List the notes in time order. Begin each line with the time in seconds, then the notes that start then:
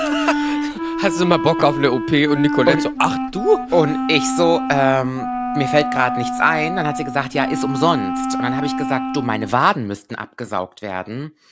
0.00 D4
0.75 E4
2.21 D4
2.93 C4
3.31 B3
3.67 C4
5.13 B3
7.31 C4